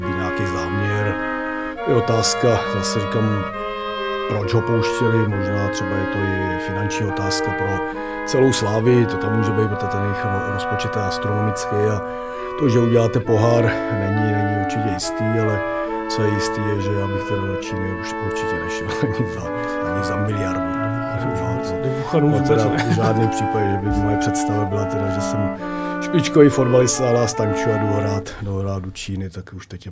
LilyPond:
<<
  \new Staff \with { instrumentName = "flute" } { \time 4/4 \tempo 4 = 68 cis''4 dis''4 f''4 dis''4~ | dis''4 cis''4 c''4 ais'4~ | ais'4 b'4 cis''4 d''4~ | d''2. e''4 |
fis''4 e''8 d''8 cis''4 b'4 | cis''2 d''4 e''4~ | e''4 fis''4 g''4 fis''4 | e''4 d''2 e''4 | }
  \new Staff \with { instrumentName = "oboe" } { \time 4/4 gis'2 cis''2 | c''4 ais'4 gis'2 | g'4 gis'4 fis'2~ | fis'2 b'4 a'4~ |
a'4 gis'4 a'4 b'4 | a'2 gis'8 fis'8 e'4 | a'1~ | a'2 b'8 gis'8 a'4 | }
  \new Staff \with { instrumentName = "clarinet" } { \time 4/4 f'4 dis'4 ais'2 | gis'8 g'8 f'4 dis'2~ | dis'2 cis'4 b4~ | b2 fis'4 e'4 |
d'8 cis'8 e'2.~ | e'2 d'4 cis'4~ | cis'4 d'4 e'4 d'4 | cis'4 d'4 f'8 b8 cis'4 | }
  \new Staff \with { instrumentName = "bassoon" } { \time 4/4 cis'4 c'4 ais8 gis8 g4 | gis4 ais4 c'8 cis'8 dis'4 | dis4 gis4 ais4 b4~ | b2. cis'4 |
d'4 e'4 a4 gis4 | a2 b4 cis'4 | a4 d'4 cis'4 d'4 | a8 g8 f4 d4 a4 | }
>>